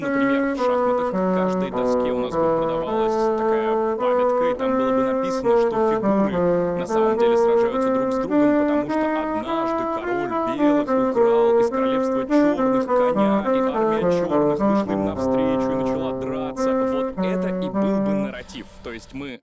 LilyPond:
\new Staff \with { instrumentName = "bassoon" } { \time 4/4 \tempo 4 = 105 cis'4 b4 fis4 b,4 | e4 a2 b4 | c'4. ais8 a8 g8 f4 | a8 ais4 c'4 d'4 dis'8~ |
dis'8 e'4 f'8 e'8 d'8 c'8 ais8~ | ais8 c'4 d'8 c'8 b8 g8 c'8 | a8 f8 d8 g8 g,8 c4.~ | c4 c'4 fis4 g4 | }